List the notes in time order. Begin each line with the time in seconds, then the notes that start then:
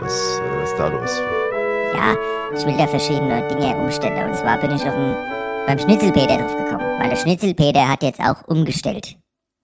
0.00 F#3 F#4 A#4 C#5
1.01 B3 B4 D5
1.29 A3
1.51 G#3 E4 E5
2.01 A3 A4 C#5
2.49 D3 D4 F#5
3.78 D4
4.01 E5
4.27 C#4 F#5
4.76 B3 B4 G5
5.27 C#4 E4 A4
5.75 D4 F#5
6.77 B3 B4 G5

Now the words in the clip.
Was äh, ist da los? Ja, ich will da verschiedene Dinge umstellen. Und zwar bin ich auf dem, beim Schnitzelpeter drauf gekommen. Weil der Schnitzelpeter hat jetzt auch umgestellt.